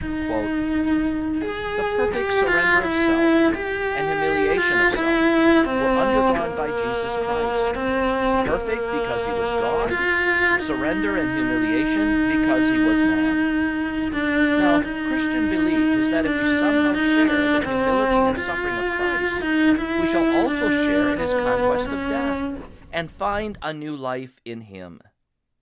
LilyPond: \new Staff \with { instrumentName = "cello" } { \time 4/4 \tempo 4 = 85 dis'2 gis'4 g'8 f'8 | e'4 g'4. f'8 e'4 | c'4 ais2 c'4 | ais2 f'4 dis'4~ |
dis'1 | d'4 dis'2 d'4 | dis'8 d'8 c'4 f'4. dis'8 | e'4 d'4 b4 cis'4 | }